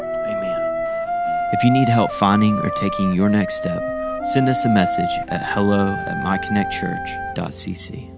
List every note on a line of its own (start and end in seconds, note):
0.00 1.05 E5
1.05 2.09 F5
2.09 3.14 D5
3.18 4.19 D#5
4.19 5.24 F5
5.26 7.36 G5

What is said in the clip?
Amen. If you need help finding or taking your next step, send us a message at hello at myconnectchurch.cc.